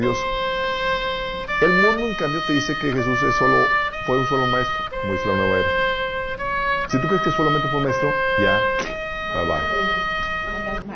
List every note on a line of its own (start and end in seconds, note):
0.01 1.47 C5
1.47 1.96 D5
1.97 2.95 D#5
2.96 3.91 D5
3.91 4.90 D#5
4.91 6.38 C5
6.38 6.87 C#5
6.89 7.87 D#5
7.87 8.84 C5
8.84 10.81 D#5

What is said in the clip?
Dios. El mundo, en cambio, te dice que Jesús es solo, fue un solo maestro, como dice la nueva era. Si tú crees que solamente fue un maestro, ya, bye bye.